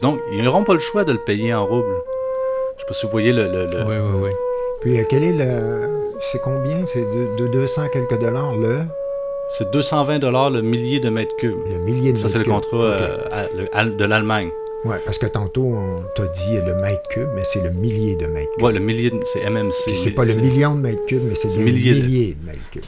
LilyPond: \new Staff \with { instrumentName = "horn" } { \time 4/4 \tempo 4 = 88 ais'2 b'4 c''4 | cis''2 b'4 a'4 | gis'4 cis''4 b'2~ | b'4 cis''2 a'4~ |
a'1~ | a'2. b'8 cis''8 | d''4 cis''4 a'2 | b'4. a'4 gis'8 a'4 | }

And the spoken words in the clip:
Donc, ils n'auront pas le choix de le payer en roubles. Je sais pas si vous voyez le. le- le- Oui, oui, oui. Puis, euh, quel est le. C'est combien? C'est de, de 200 quelques dollars le, C'est 220 dollars le millier de mètres cubes. le millier de Ça, c'est le mètres contrat cubes. euh, Ok. à- le- à- de l'Allemagne. Ouais, parce que tantôt, on t'a dit le mètre cube, mais c'est le millier de mètres cubes. Ouais, le millier, de- c'est MMC. C'est pas le million de mètres cubes, mais c'est le millier de- mètres cubes.